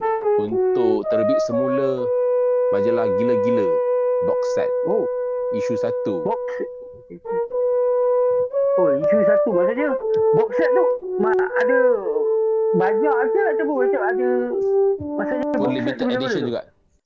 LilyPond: \new Staff \with { instrumentName = "horn" } { \time 4/4 \tempo 4 = 120 a'8 gis'8 fis'4 dis''4 cis''4 | b'1~ | b'1~ | b'2~ b'8 ais'8 b'4~ |
b'4 cis''4 d''4 c''8 b'16 c''16 | a'4 b'4 fis'4 b'4 | a'2.~ a'8 g'8 | fis'4 g'4 d'2 | }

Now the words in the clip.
untuk terbit semula majalah gila-gila box set. Oh, isu satu. Box. Oh, isu satu maksudnya box set tu ada banyak aja ataupun macam ada maksudnya box limited set edition juga.